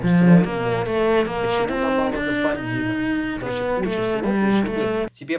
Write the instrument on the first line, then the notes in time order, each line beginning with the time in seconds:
cello
0.02 F3
0.44 A#3
0.86 A3
1.26 A#3
1.68 C4
2.15 D4
2.55 D#4
3.41 B3
3.84 A3
4.23 G3
4.66 A3